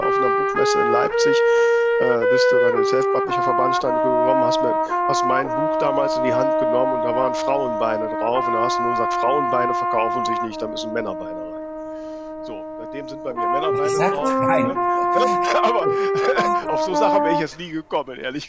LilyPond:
\new Staff \with { instrumentName = "trombone" } { \time 4/4 \tempo 4 = 110 g'4 gis'4 ais'2 | b'4 g'4 f'4 dis'4~ | dis'4 f'4 dis'2~ | dis'2.~ dis'16 f'8.~ |
f'2.~ f'16 dis'8.~ | dis'1~ | dis'8 f'8 g'4 c'4 f'4~ | f'4 g'4 f'8 dis'8 d'4 | }